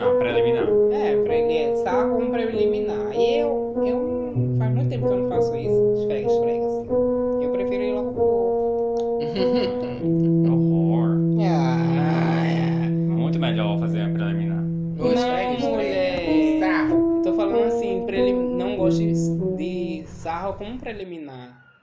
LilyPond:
\new Staff \with { instrumentName = "tuba" } { \time 4/4 \tempo 4 = 96 b8 ais8 gis4 ais4 b4 | gis4 ais4 b4 b,4 | b8 ais8 gis4 ais4 b4~ | b4 ais2 b4 |
e1~ | e1 | b4 cis'4 dis'4 e'4 | ais4 b4 e4 fis4 | }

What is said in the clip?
Ah, preliminar. É, pra ele é sarro um preliminar. E eu, eu faz muito tempo que eu não faço isso. Esfrega, esfrega, assim. Eu prefiro ir logo pro. Ai, que horror. Ah, Muito melhor fazer a preliminar. O Não, esfrega, esfrega, mulher. o sarro. eu tô falando assim, prelim... não gosto de- de sarro como preliminar.